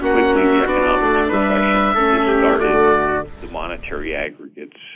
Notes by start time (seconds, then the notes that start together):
0.00 A#3 C#4 F#4 F#5
0.35 E5
0.64 B3 D4 D5
1.00 A3
1.28 G3 B4 E5
1.94 A3 C#4 A4
2.27 G4
2.57 D3 A3 F#4 D5